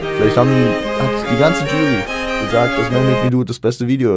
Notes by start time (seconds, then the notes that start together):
0.00 D#3 D#4 G4 D#5
0.41 C4 G#4
0.80 G#3 G#4 C5
1.24 C#4 C#5 F5
1.64 C4 A#4 G5
1.88 A#3
2.05 C4 G#4 D#5 G#5
2.27 G5
2.49 C#4 F5
2.70 C#5
2.90 G#3 C5 D#5